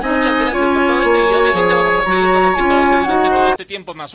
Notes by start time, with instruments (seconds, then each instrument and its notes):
0.00 bassoon C4, clarinet D#4, oboe D#5, flute G#5
0.51 bassoon C#4, clarinet F4, oboe C#5
1.03 bassoon A#3
1.29 clarinet F#4
1.52 bassoon F3, clarinet G#4
2.04 bassoon F#3, clarinet F#4, flute A#5
2.54 bassoon C#4, clarinet F4, flute G#5
3.04 bassoon D#4, clarinet F#4, flute F#5
3.30 oboe C5